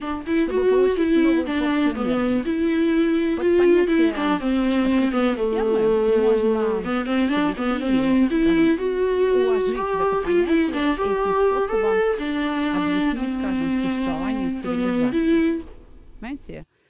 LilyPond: \new Staff \with { instrumentName = "viola" } { \time 4/4 \tempo 4 = 123 d'8 e'8 fis'4 e'4 d'4 | b4 e'2 f'4 | e'8 d'8 c'4. b8 a4~ | a2 b8 c'8 d'8 b8 |
c'4 e'4 fis'2 | g'4 f'8 e'8 d'8 g'4. | a'4 d'2 c'4~ | c'2 b4 e'4 | }